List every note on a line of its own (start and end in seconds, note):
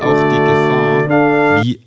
0.00 1.06 D3
0.00 1.09 A3
0.00 1.09 F#4
0.00 1.08 D5
1.06 1.60 D4
1.06 1.63 D4
1.06 1.63 A4
1.06 1.63 F5